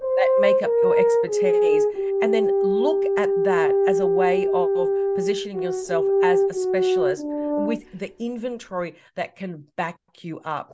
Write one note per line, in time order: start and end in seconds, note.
0.00 0.63 C5
0.63 1.27 A#4
1.27 1.92 G#4
1.94 5.52 G4
5.52 5.85 F#4
5.87 6.51 G4
6.51 7.17 F#4
7.17 7.82 D4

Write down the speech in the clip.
that make up your expertise and then look at that as a way of positioning yourself as a specialist with the inventory that can back you up.